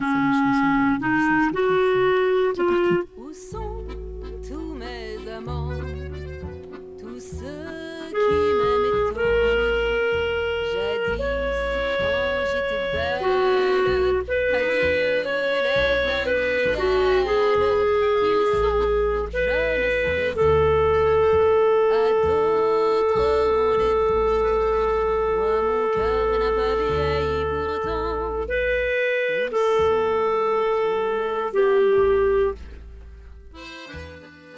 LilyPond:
\new Staff \with { instrumentName = "clarinet" } { \time 4/4 \tempo 4 = 59 cis'4 dis'8 fis'4 f'8 fis'4~ | fis'1 | gis'4 ais'2 cis''4~ | cis''4 fis'4 b'4 cis''4 |
b'8 fis'8 gis'2 b'4 | a'1~ | a'1 | b'4 a'2 g'4 | }